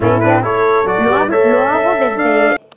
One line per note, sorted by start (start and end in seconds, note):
0.00 0.43 A2
0.00 0.21 C#4
0.00 0.43 E4
0.00 0.20 A4
0.20 0.42 D4
0.20 0.41 B4
0.42 0.84 A3
0.42 0.85 E4
0.42 1.08 A4
0.42 0.87 C#5
0.84 1.05 F#3
0.84 1.29 F#4
0.84 1.30 D5
1.06 1.28 G3
1.06 1.29 B4
1.29 1.72 A3
1.29 2.57 A4
1.29 1.71 C#5
1.29 2.18 E5
1.71 2.14 C#4
1.71 2.14 E5
2.14 2.57 D4
2.14 2.57 D5
2.14 2.57 F5